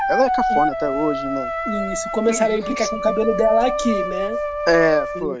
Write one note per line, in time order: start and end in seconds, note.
0.00 0.24 G5
0.24 0.69 F#5
0.69 2.60 E5
2.61 5.23 D5